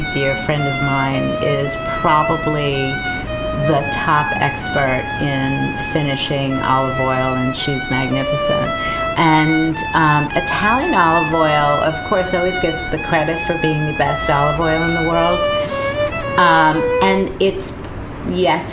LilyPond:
\new Staff \with { instrumentName = "violin" } { \time 4/4 \tempo 4 = 111 fis''4 f''4 dis''4 e''4~ | e''4 fis''4 dis''4 gis''4~ | gis''8 fis''8 gis''2. | e''2 fis''4 d''4 |
e''4 fis''4 a''4 gis''4 | a''4 e''4 fis''2 | gis''2 e''4 fis''4 | d''4 cis''8 d''16 e''16 cis''4 b'4 | }